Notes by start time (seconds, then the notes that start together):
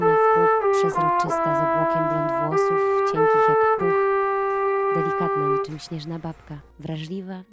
0.00 A4
0.61 G4
0.94 F4
1.28 E4
2.51 G4
3.15 A4
3.78 G4